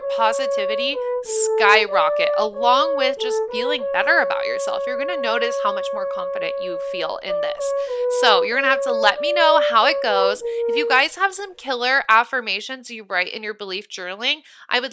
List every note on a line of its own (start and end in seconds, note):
0.00 0.93 C#5
0.93 1.24 B4
1.25 1.87 A4
1.87 2.50 D5
2.52 3.16 C#5
3.17 3.48 A4
3.48 3.78 B4
3.78 7.25 C#5
7.26 7.57 D5
7.57 7.87 C#5
7.87 8.50 B4
8.51 9.14 C#5
9.14 9.78 D5
9.80 10.07 C#5
10.07 10.38 B4
10.40 11.04 A#4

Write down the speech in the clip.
positivity skyrocket along with just feeling better about yourself. You're going to notice how much more confident you feel in this. So, you're going to have to let me know how it goes. If you guys have some killer affirmations you write in your belief journaling, I would